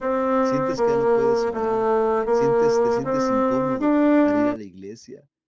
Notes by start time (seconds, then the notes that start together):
0.00 C4
0.76 A#3
1.53 A3
2.25 A#3
3.04 C4
3.79 D4